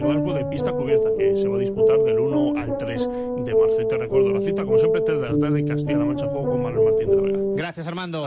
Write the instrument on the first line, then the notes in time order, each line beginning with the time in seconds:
tuba
0.00 D4
0.28 C#4
0.58 B3
0.87 A3
1.17 G3
1.76 A3
2.30 D4
2.67 C#4
2.94 B3
3.50 A3
4.10 G3
4.67 A3
5.28 D3
5.86 D4
6.13 C#4
6.43 B3
6.74 A3
7.06 G3